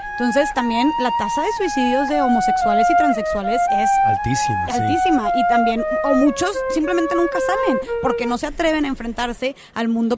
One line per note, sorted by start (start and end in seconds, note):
0.00 0.52 G#5
0.55 1.57 A#5
1.57 2.10 G#5
2.10 2.61 F#5
2.61 3.13 F5
3.13 3.39 D#5
3.42 3.67 F5
3.67 4.15 G5
4.15 4.67 G#5
4.69 5.21 F#5
5.22 5.74 F5
5.75 6.26 D#5
6.26 6.52 C#5
6.53 6.79 C5
6.82 7.32 C#5
7.32 7.84 C5
7.86 8.38 A#4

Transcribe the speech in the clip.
Entonces también la tasa de suicidios de homosexuales y transexuales es Altísima, sí. altísima. Y también o muchos simplemente nunca salen porque no se atreven a enfrentarse al mundo